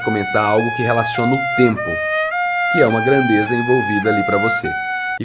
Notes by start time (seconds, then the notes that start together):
0.00 F#5
0.57 G#5
1.14 F5
1.76 D#5
2.31 F5
2.89 G5
3.46 G#5
4.04 F5
4.63 F#5